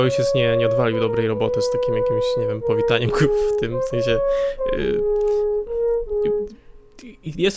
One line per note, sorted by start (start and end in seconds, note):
0.00 0.87 C#5
0.89 1.06 B4
1.06 1.27 A#4
1.31 2.60 B4
2.60 3.02 A#4
3.02 3.67 G#4
3.70 3.89 C5
3.89 4.54 C#5
4.57 4.78 C5
4.79 5.66 G#4
5.66 6.07 A#4
6.07 6.50 G#4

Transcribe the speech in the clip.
ojciec nie, nie odwalił dobrej roboty z takim jakimś, nie wiem, powitaniem w tym sensie. Y, jest